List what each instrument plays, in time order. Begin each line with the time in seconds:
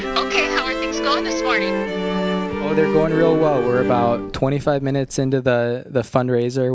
0.00 viola C4, cello C4, violin G4 E5
0.32 cello B3, viola D4
0.62 cello A3, viola E4, violin C5
0.92 violin B4 D5
1.25 violin A4 C5
1.57 cello G3
1.84 cello F#3, viola D4, violin D5
2.48 cello G3, violin A#4
2.77 violin G4
3.06 cello D3, viola C4, violin F#4 A4
3.40 viola A#3, violin G4
3.68 cello G2, violin D4